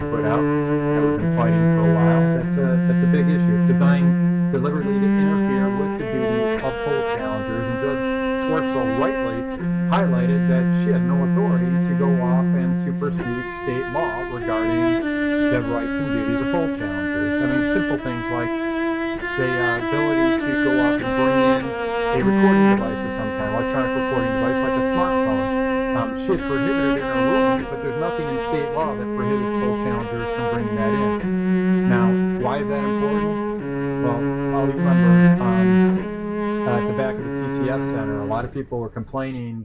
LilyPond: \new Staff \with { instrumentName = "cello" } { \time 4/4 \tempo 4 = 50 d4 e4 f2 | g4 a8 ais8 c'2 | f2. f'4 | e'8 d'8 cis'4 d'4 e'4 |
f'8 e'8 d'8 c'8 ais8 g8 c'4~ | c'2 cis'8 c'8 ais4 | gis4 ais8 gis8 fis4 gis4 | cis4 f8 fis8 gis4 cis4 | }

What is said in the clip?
put out that we've been fighting for a while. That's a, that's a big issue. It's designed deliberately to interfere with the duties of poll challengers, and Judge Swartzle rightly highlighted that she had no authority to go off and supersede state law regarding the rights and duties of poll challengers. I mean, simple things like the uh, ability to go off and bring in a recording device of some kind, electronic recording device like a smartphone. Um, she had prohibited in her rulings, but there's nothing in state law that prohibits poll challengers from bringing that in. Now, why is that important? Well, Paul, you remember um, at the back of the TCF Center, a lot of people were complaining